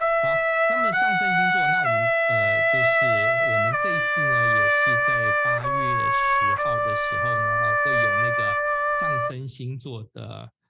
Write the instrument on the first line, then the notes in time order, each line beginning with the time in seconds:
trumpet
0.00 E5
0.92 F#5
1.84 E5
3.72 D5
5.62 C#5
6.57 D5